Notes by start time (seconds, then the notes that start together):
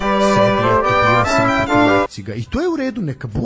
0.00 G3 G4 B4 D5
0.61 A3 C5
0.81 B3 D5 G5
1.05 F4
1.23 C#4 E4 E5 A5
1.47 G5
1.66 D4 F4 A4 F5
1.86 G4 B4